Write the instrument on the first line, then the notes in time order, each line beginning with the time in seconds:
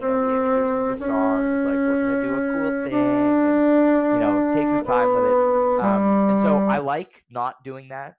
bassoon
0.00 C4
0.99 C#4
2.90 D4
4.85 B3
5.81 G3